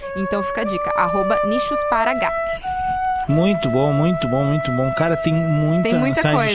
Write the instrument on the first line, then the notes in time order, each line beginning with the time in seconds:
flute
0.00 C#5
0.64 D5
1.92 E5
2.61 F#5
3.27 E5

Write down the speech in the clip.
Então fica a dica, arroba nichos para gatos. Muito bom, muito bom, muito bom. Cara, tem muita, Tem muita mensagem coisa.